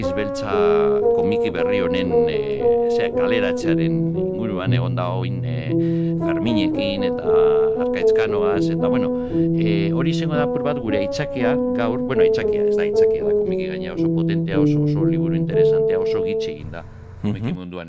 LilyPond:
\new Staff \with { instrumentName = "tuba" } { \time 4/4 \tempo 4 = 116 cis'4 gis4 ais4 b4 | ais8 gis8 ais4 b4 e4 | fis4 b,2 e4 | e'8 dis'8 cis'8 b8 a4 b8 a8 |
gis8 e8 b4 e2 | b4 cis'4 b4. a8 | gis4 a8 gis8 fis4 e4 | d4 e4 a2 | }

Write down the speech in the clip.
is Beltza komiki berri honen, e, zera, kaleratzearen inguruan egon da hoin e, Ferminekin eta Arkaitzkanoaz, eta, bueno, e, hori zengo da pur bat gure aitzakia gaur, bueno, aitzakia, ez da aitzakia, da komiki gaina oso potentea, oso, oso liburu interesantea, oso gitxe egin da komiki munduan